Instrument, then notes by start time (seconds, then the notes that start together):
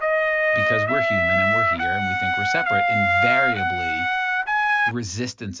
trumpet
0.00 D#5
0.86 E5
1.78 F#5
2.65 F5
3.55 F#5
4.46 G#5